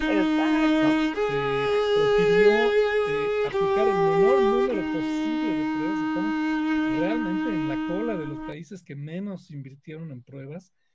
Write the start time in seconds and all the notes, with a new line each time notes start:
0.00 D#4
1.14 G#4
3.52 G4
4.71 D#4